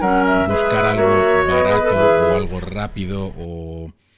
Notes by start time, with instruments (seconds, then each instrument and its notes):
0.00 bassoon F#3, clarinet C#4, oboe A#4, flute F#5
0.25 flute E5
0.47 bassoon G#3, clarinet G#4, oboe B4
0.94 bassoon A#3, clarinet F#4, oboe C#5
1.44 bassoon B3, flute D#5
1.68 clarinet G#4, oboe B4
1.82 clarinet A4
1.91 bassoon E3, clarinet G#4, flute E5